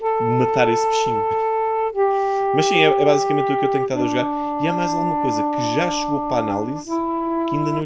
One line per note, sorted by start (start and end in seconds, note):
0.00 1.92 A4
1.92 3.89 G4
3.89 6.84 D4
6.84 7.82 E4